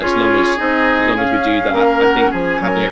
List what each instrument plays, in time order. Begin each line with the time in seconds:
0.00 bassoon C#4, clarinet F4, oboe G#4, flute C#5
0.57 bassoon C4, clarinet D#4, flute D#5
1.14 bassoon C#4, clarinet C#4, flute F5
1.72 bassoon A#3, oboe A#4
2.02 flute F#5
2.30 bassoon F3, oboe G#4, flute G#5
2.60 bassoon F#3, oboe A#4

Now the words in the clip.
as long as as long as we do that, I think having a